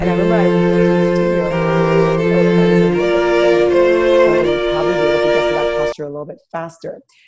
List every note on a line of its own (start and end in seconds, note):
0.00 1.48 F3
0.00 1.49 F4
0.00 1.50 A4
0.00 2.98 C5
1.49 2.23 E3
1.49 2.22 G4
1.49 2.17 A#4
2.17 5.92 F4
2.17 2.91 A4
2.23 2.97 F3
2.93 3.70 A#3
2.93 3.67 A#4
2.93 3.72 D5
3.69 4.44 A3
3.69 4.43 C5
3.69 4.44 C5
4.44 5.92 A#3
4.44 5.92 A#4
4.44 5.92 D5